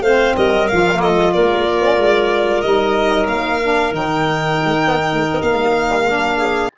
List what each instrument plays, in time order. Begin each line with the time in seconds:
0.00 tuba A3, saxophone C4, clarinet C5, violin F5
0.36 tuba G3, clarinet A#4, violin D#5
0.68 tuba F3, saxophone F4, violin F5
0.99 clarinet A4, violin D#5
1.32 tuba A#3, clarinet A#4, violin D5
1.97 tuba G#3
2.61 tuba G3, saxophone D#4, violin D#5
3.26 tuba A#3, violin F5
3.61 saxophone D4
3.91 tuba D#3, saxophone D#4, violin G5
5.41 tuba A#3, violin F5
6.06 saxophone D4
6.37 clarinet G#4